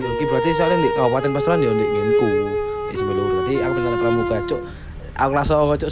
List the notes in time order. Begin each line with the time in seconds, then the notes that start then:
0.00 A#4
1.18 G#4
2.95 F#4
3.53 F4